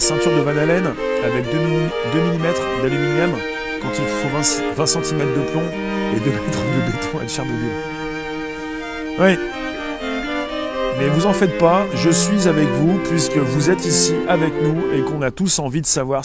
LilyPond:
<<
  \new Staff \with { instrumentName = "violin" } { \time 4/4 \tempo 4 = 126 d''4 ais'4 c''4 d''8 dis''8 | ais'4 dis''4 f''4 g''4 | f''2 dis''2~ | dis''2 f''4 g''4~ |
g''2~ g''8 f''8 g''4~ | g''4 f''4 dis''4 d''4 | c''4 d''2 c''4~ | c''8 ais'8 a'4 ais'8 a'8 g'4 | }
  \new Staff \with { instrumentName = "violin" } { \time 4/4 ais'4 g'4 a'4 ais'4 | d''4 c''4 ais'2 | c''4 ais'8 gis'8 g'2 | ais'4 c''4. ais'4.~ |
ais'1 | dis''4. d''4 c''4 b'8 | c''2 b'4 g'4~ | g'4 f'2 e'4 | }
  \new Staff \with { instrumentName = "viola" } { \time 4/4 f'4 dis'2 f'4 | gis'4 g'4 f'4 dis'4~ | dis'4 d'4 ais2 | dis'2~ dis'8 d'8 dis'4~ |
dis'2.~ dis'8 f'8 | dis'8 d'8 c'8 d'8 dis'8 g'8 gis'8 g'16 f'16 | dis'8 f'16 g'16 gis'4 g'8 f'8 e'4 | c'2 d'8 f8 g4 | }
  \new Staff \with { instrumentName = "cello" } { \time 4/4 ais4 dis'8 d'8 c'4 ais4~ | ais4 c'4 d'4 dis'4 | gis4 ais4 dis2 | g4 gis8 g8 f8 ais8 dis4~ |
dis2 dis'4. d'8 | c'8 ais8 a8 b8 c'4 f8 g8 | gis8 g8 f4 g4 c4 | e4 f8 dis8 d4 c4 | }
>>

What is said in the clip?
ceinture de Van Allen avec 2 mm, d'aluminium quand il faut 20, cm de plomb et 2 mètres de béton à Tchernobyl. Oui. Mais vous en faites pas, je suis avec vous puisque vous êtes ici avec nous et qu'on a tous envie de savoir